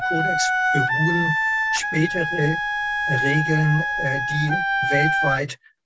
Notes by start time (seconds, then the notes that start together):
0.00 F#5
0.88 A5
1.81 G#5
4.49 G5